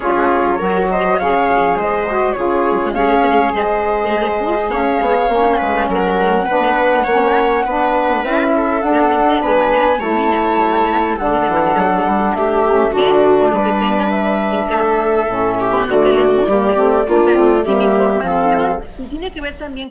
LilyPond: <<
  \new Staff \with { instrumentName = "flute" } { \time 4/4 \tempo 4 = 102 cis''4. dis''8 f''4 dis''4 | cis''4 f''4 dis''2 | f''2 fis''2~ | fis''2 e''4 fis''4 |
gis''4 a''2 fis''4~ | fis''4 e''4 d''2 | e''2. d''4~ | d''2 e''4 f''4 | }
  \new Staff \with { instrumentName = "viola" } { \time 4/4 gis'4 ais'8 c''8 cis''4 c''4 | gis'4 cis''4 c''2 | cis''4. b'8 ais'4 b'4 | cis''4 b'4. a'4. |
b'4 cis''2 a'4~ | a'4 g'4 fis'4 b'4~ | b'4 a'4. g'8 fis'4 | g'4 f'4 g'4 a'4 | }
  \new Staff \with { instrumentName = "saxophone" } { \time 4/4 f'4 fis'4 gis'4. fis'8 | f'4 gis'2.~ | gis'4 cis'2 d'4 | cis'4 d'4 e'4 d'4~ |
d'4 e'2 d'4~ | d'4. cis'8 d'2~ | d'2 cis'4 a4 | ais8 c'8 d'8 c'8 ais4 c'4 | }
  \new Staff \with { instrumentName = "bassoon" } { \time 4/4 cis'4 fis4 cis4 gis4 | cis4 cis'4 gis2 | cis'8 b8 ais8 gis8 fis4 b4 | ais4 b4 cis'4 d'4 |
b4 a2 d8 e8 | fis8 g8 a4 d4 g4~ | g4 a4 a,4 d4 | g8 a8 ais8 a8 g4 f4 | }
>>